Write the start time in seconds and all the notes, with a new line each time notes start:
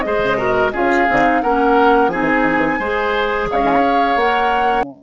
0.00 G#3 G#4 D#5
0.06 C5
0.37 F#4 A#4
0.72 C#4 F4 G#4 F5
1.08 C4 D#4
1.42 A#3 C#4 A#4 F#5
2.08 C4 D#4 G#4 G#5
2.79 G#3 G#4 C5
3.50 C#4 C#5 F5
4.15 A#3 A#4 F#5